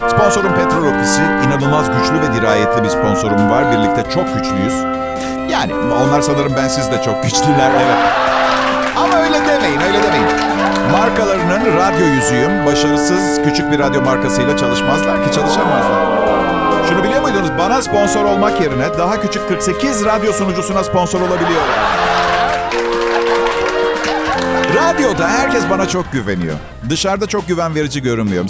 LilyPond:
<<
  \new Staff \with { instrumentName = "flute" } { \time 4/4 \tempo 4 = 74 d''8 c''8 ais'4 c''4 d''8 dis''8 | f''4 e''2 d''4 | e''4 g''8 f''8 e''8 d''8 g''4 | fis''4 e''2 fis''4~ |
fis''4 d''2 g''4~ | g''2 f''4 dis''4~ | dis''2. f''4 | cis''2 c''4 ais'4 | }
  \new Staff \with { instrumentName = "oboe" } { \time 4/4 f'4 g'4 f'2 | g'1~ | g'1 | a'4 b'4 a'2~ |
a'4 b'2. | c''4. ais'8 gis'8 ais'8 c''4~ | c''1~ | c''8 ais'4. a'4 f'4 | }
  \new Staff \with { instrumentName = "clarinet" } { \time 4/4 ais8 c'8 d'4 c'4 ais8 c'8 | d'4 c'2 d'4 | c'4 d'4 c'4 d'4~ | d'2 cis'4 d'4~ |
d'1 | dis'2 f'8 g'8 gis'4~ | gis'2. a'4 | f'4 fis'8 dis'8 c'8 cis'16 dis'16 cis'4 | }
  \new Staff \with { instrumentName = "bassoon" } { \time 4/4 ais8 a8 g4 a4 ais4 | b4 c'2 b4 | c'4 b4 c'4 b4 | a4 g4 a4 d4~ |
d4 g2. | c'2 cis'4 gis4~ | gis2. f4 | ais4 dis4 f4 ais,4 | }
>>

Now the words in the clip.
Sponsorum Petrol Ofisi. İnanılmaz güçlü ve dirayetli bir sponsorum var. Birlikte çok güçlüyüz. Yani onlar sanırım bensiz de çok güçlüler, evet. Ama öyle demeyin, öyle demeyin. Markalarının radyo yüzüğüm. Başarısız küçük bir radyo markasıyla çalışmazlar ki çalışamazlar. Şunu biliyor muydunuz? Bana sponsor olmak yerine daha küçük 48 radyo sunucusuna sponsor olabiliyorlar. Radyoda herkes bana çok güveniyor. Dışarıda çok güven verici görünmüyorum.